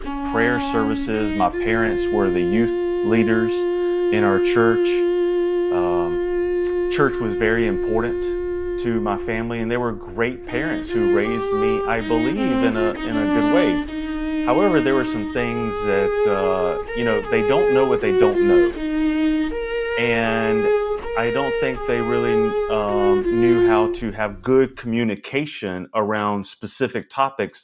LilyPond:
\new Staff \with { instrumentName = "viola" } { \time 4/4 \tempo 4 = 80 cis'4. dis'8 f'2~ | f'1~ | f'1~ | f'2 dis'8 f'8 g'4 |
dis'8 c'8 f'16 dis'16 d'4 dis'4.~ | dis'8 gis'2 ais'8 gis'4 | fis'8 f'8 dis'4 ais'4 gis'4 | ais'4 gis'4. fis'8 f'4 | }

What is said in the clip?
prayer services. My parents were the youth leaders in our church. Um, church was very important to my family, and they were great parents who raised me, I believe, in a in a good way. However, there were some things that uh, you know they don't know what they don't know, and I don't think they really um, knew how to have good communication around specific topics